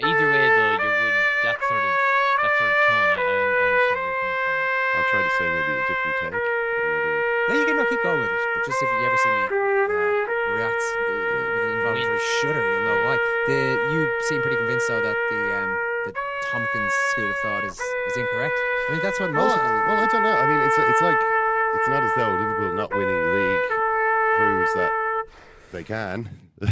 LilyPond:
\new Staff \with { instrumentName = "trumpet" } { \time 4/4 \tempo 4 = 76 a'4 d''4 cis''4 d''4 | b'4 c''2. | ais'2. c''4 | g'8 gis'8 ais'2.~ |
ais'1~ | ais'8 cis''2 b'4.~ | b'8 a'2.~ a'8~ | a'4 b'4 a'2 | }